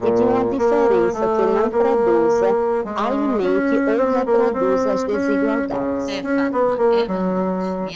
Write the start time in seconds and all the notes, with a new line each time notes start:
0.00 A#2
0.58 A#3
1.13 A3
1.71 A#3
2.84 G#3
3.41 C#4
3.97 C4
4.25 A#3
4.53 C4
5.11 C#4
5.69 C#3
6.22 C#4
6.51 B3
6.77 A#3
7.07 F#3